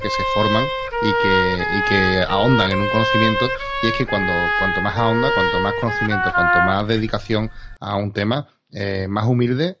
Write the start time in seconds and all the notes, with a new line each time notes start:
0.00 C5
0.91 A#4
1.57 G#4
2.28 A#4
2.70 C5
3.58 C#5
4.07 G#4
4.95 A#4
5.86 G#4
6.09 F#4
6.32 F4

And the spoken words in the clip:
que se forman y que, y que ahondan en un conocimiento y es que cuando cuanto más ahonda, cuanto más conocimiento, cuanto más dedicación a un tema, eh, más humilde